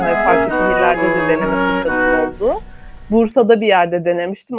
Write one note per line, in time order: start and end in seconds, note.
0.00 0.23 G#3
0.00 0.26 B3
0.00 0.46 G#4
0.00 0.48 E5
0.25 0.48 A#3
0.25 0.46 C#4
0.46 0.94 B3
0.46 0.69 D#4
0.46 0.92 F#4
0.46 0.93 D#5
0.70 0.93 F#4
0.92 1.38 E3
0.92 1.14 E4
0.92 1.38 G#4
0.92 1.85 C#5
1.14 1.37 D#4
1.38 1.84 F#3
1.38 1.85 C#4
1.38 1.85 A#4
1.85 2.31 B2
1.85 2.31 D#4
1.85 2.31 F#4
1.85 2.31 B4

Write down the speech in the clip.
hani farklı şehirlerde de deneme fırsatım oldu. Bursa'da bir yerde denemiştim.